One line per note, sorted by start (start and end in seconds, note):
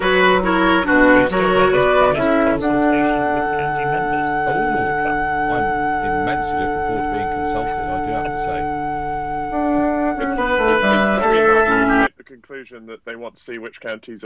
0.00 0.86 F#3
0.00 0.41 F#4
0.00 0.40 B4
0.00 0.21 C#5
0.21 0.42 B4
0.42 0.83 E4
0.42 0.86 A#4
0.42 0.86 C#5
0.83 1.26 D4
0.83 1.29 F#4
0.83 1.30 B4
0.89 1.29 B2
1.29 1.71 F#3
1.29 2.16 F#4
1.29 1.72 A#4
1.29 1.73 C#5
1.71 2.14 B3
1.71 2.14 B4
1.71 2.14 D5
2.14 2.58 C#4
2.14 2.58 E4
2.14 10.34 A4
2.14 2.57 E5
2.58 11.65 D4
2.58 3.45 D4
2.58 10.80 F#5
3.45 9.49 D3
9.50 10.15 D4
10.16 10.36 C#4
10.36 10.57 B3
10.36 11.20 B4
10.57 10.79 A3
10.80 11.22 G3
10.80 12.07 E5
11.20 11.64 A3
11.20 11.85 A4
11.64 12.07 A2
11.64 12.07 C#4
11.88 12.07 G4